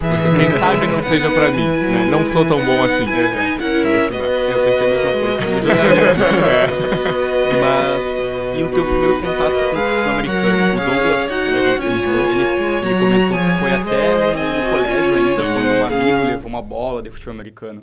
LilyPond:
<<
  \new Staff \with { instrumentName = "violin" } { \time 4/4 \tempo 4 = 117 e''2 fis''4 gis''4~ | gis''4 fis''4 gis''4 fis''8 e''8 | dis''2. e''8 gis''8 | fis''8 e''8 dis''2.~ |
dis''4 b'4 dis''4 f''4 | fis''4 f''4 fis''4 gis''4~ | gis''4 ais''4 gis''4 dis''4 | gis''2 fis''4 f''4 | }
  \new Staff \with { instrumentName = "violin" } { \time 4/4 b'1~ | b'2. ais'4 | b'2~ b'8 ais'8 b'4 | cis''4 b'2.~ |
b'4 fis'4 b'2 | cis''2~ cis''8 c''8 cis''4~ | cis''2. c''4 | dis''4 cis''4. c''8 gis'4 | }
  \new Staff \with { instrumentName = "viola" } { \time 4/4 gis'2 dis'4 e'4~ | e'4 dis'4 e'8 dis'8 e'4 | fis'2. e'8 dis'8 | cis'8 fis'2.~ fis'8~ |
fis'4 dis'4 fis'4 gis'4 | ais'4 gis'4 fis'4 f'4~ | f'4 fis'4 gis'2~ | gis'8 fis'8 f'4 dis'4 cis'4 | }
  \new Staff \with { instrumentName = "cello" } { \time 4/4 e4 gis4 b4 e8 fis8 | gis8 e8 b4 e'8 dis'8 cis'4 | b4. ais8 gis8 fis8 gis4 | ais4 b2. |
b,2 b8 ais8 gis4 | fis4 cis'4 dis'4 cis'8 b8 | ais8 gis8 fis4 f8 fis8 gis4 | c'4 cis'4 gis4 cis4 | }
>>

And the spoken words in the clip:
Vou estudar. Quem sabe não seja para mim, né? Não sou tão bom assim, é. né? Eu vou estudar. É, eu pensei a mesma coisa, escolhi o jornalismo. é. Mas e o teu primeiro contato com o futebol americano? O Douglas, quando a gente entrevistou uhum. ele, ele comentou que foi até no, no colégio ainda, Sim. quando um amigo levou uma bola de futebol americano.